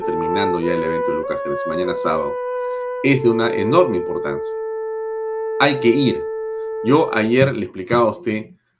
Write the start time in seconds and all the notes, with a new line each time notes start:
0.00 A4
0.61 B4
1.22 C#5
1.84 B4
3.09 A4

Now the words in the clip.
terminando ya el evento de Lucas Gersi, mañana sábado es de una enorme importancia. Hay que ir. Yo ayer le explicaba a usted